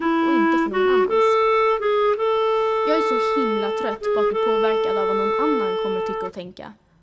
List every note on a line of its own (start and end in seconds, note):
0.00 0.70 E4
0.70 1.06 F#4
1.07 1.79 A4
1.79 2.15 G#4
2.17 3.97 A4
4.00 4.32 G#4
4.32 6.31 A4